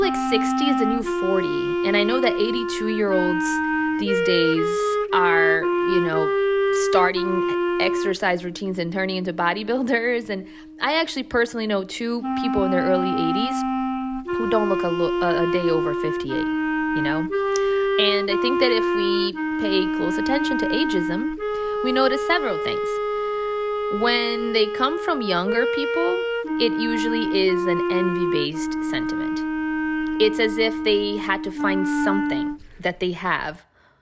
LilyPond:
\new Staff \with { instrumentName = "clarinet" } { \time 4/4 \tempo 4 = 59 c'4 f'2 dis'4 | ais'8 gis'8 g'8 f'8 g'4 f'4 | dis'1 | c'2 f'2 |
dis'4 g'4 f'4 dis'4~ | dis'4 gis'2.~ | gis'4 ais'4 dis'4 f'4 | dis'2. d'4 | }